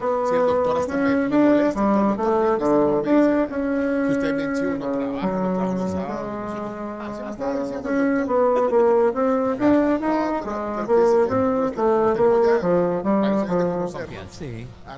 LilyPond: \new Staff \with { instrumentName = "bassoon" } { \time 4/4 \tempo 4 = 138 b2 cis'4 d'4 | g4 a4 d4 d'4 | cis'2. cis4 | fis2 gis2~ |
gis4 cis4 cis'4 b4 | ais4 c'4 d'4 dis'4 | gis4 ais4 c'4 a4 | ais4 f4 g4 f4 | }